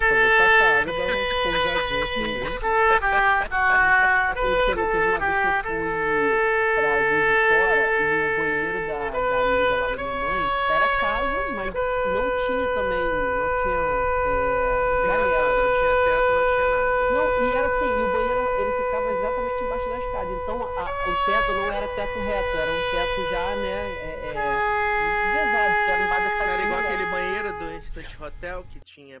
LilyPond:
\new Staff \with { instrumentName = "oboe" } { \time 4/4 \tempo 4 = 69 a'4 b'2 a'8 g'8 | fis'4 b'8 a'8 g'8 a'4.~ | a'2~ a'8 b'4 cis''8~ | cis''4. b'2~ b'8~ |
b'1~ | b'1 | cis''4 b'2. | gis'1 | }